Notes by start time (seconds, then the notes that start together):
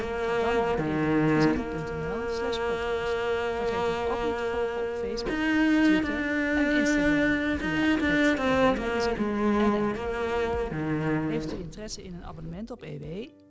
0.00 A#3
0.78 D#3
1.55 A#3
5.29 D#4
6.03 D4
7.60 D#4
8.00 D4
8.37 C4
8.77 A#3
9.17 G#3
9.95 A#3
10.71 D#3